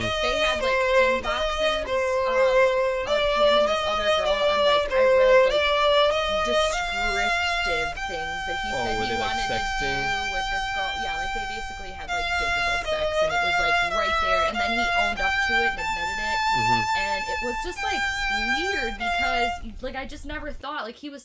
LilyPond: \new Staff \with { instrumentName = "violin" } { \time 4/4 \tempo 4 = 98 dis''4 c''4 dis''4 c''4~ | c''4 d''4 dis''4 d''4 | c''4 d''4 dis''4 f''4~ | f''4 g''2.~ |
g''2.~ g''8. f''16~ | f''4 dis''8. f''4 e''4 f''16~ | f''8. g''4 a''2~ a''16~ | a''4 g''2 f''4 | }